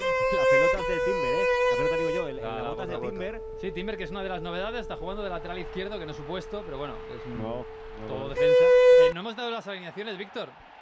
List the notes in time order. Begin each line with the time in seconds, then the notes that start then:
0.00 C5
0.77 B4
2.26 A4
8.36 B4